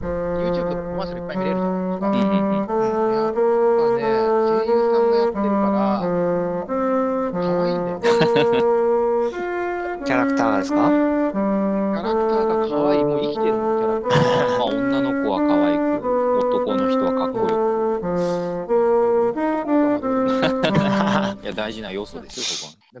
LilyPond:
\new Staff \with { instrumentName = "bassoon" } { \time 4/4 \tempo 4 = 90 f2 fis4 g4 | a4 ais4 a4 ais4 | g4 f4 c'4 f4 | ais2 f'4 cis'4 |
d'4 g4 a4 d4 | a4 b4 cis'4 d'4 | b4 c'4 a4 f4 | ais4 dis'8 d'8 c'4 g4 | }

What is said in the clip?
YouTube とかでコマーシャルいっぱい見れるじゃないですか。うんうんうん。やっぱね、声優さんがやってるから、可愛いんだよね。キャラクターがですか？キャラクターが可愛い。もう生きてるもん、キャラクターが。まあ女の子は可愛く、男の人はかっこよく。かっこよく男の子はまあどうでもいいんだけいや、大事な要素ですよ、そこは。